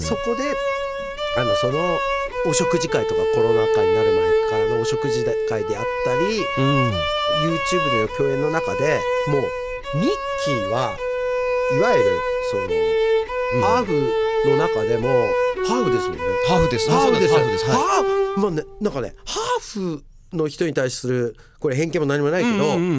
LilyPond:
\new Staff \with { instrumentName = "violin" } { \time 4/4 \tempo 4 = 104 cis''2 d''4 cis''4 | b'4 a'2.~ | a'2 b'4 cis''4 | d''4 cis''4 b'2~ |
b'4 cis''2 b'4~ | b'2 a'4 b'4 | a'2 b'4 fis'4 | b'4 a'2 g'4 | }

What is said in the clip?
そこであのそのお食事会とかコロナ禍になる前からのお食事会であったりうん。YouTube での共演の中でも うミッキーはいわゆるその、ハーフの中でもハーフですもんね。ハーフです。ハーフです。ハーフです。はい。ハーフまあねなんかねハーフの人に対するこれ偏見も何もないけど、うんうんう